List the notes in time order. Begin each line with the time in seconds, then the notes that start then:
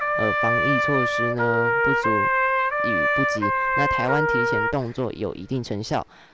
0.00 D5
1.38 A#4
2.03 C5
2.70 D5
3.41 C5
4.07 A#4